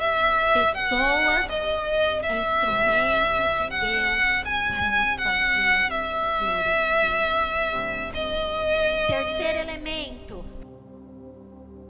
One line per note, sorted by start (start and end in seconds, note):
0.00 0.74 E5
0.74 1.48 F#5
1.48 2.22 D#5
2.22 3.70 E5
3.70 4.44 F#5
4.45 5.17 G#5
5.17 5.90 F#5
5.90 8.12 E5
8.14 9.62 D#5